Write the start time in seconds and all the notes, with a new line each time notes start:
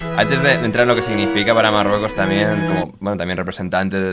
0.00 E3 G#4 B4 E5
0.72 A#3 F#4 C#5 F#5
1.07 E4
1.41 B3 D#4 B4
2.14 E3 E4 G#5
2.51 D#4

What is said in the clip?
Antes de entrar en lo que significa para Marruecos también, como, bueno, también representante de-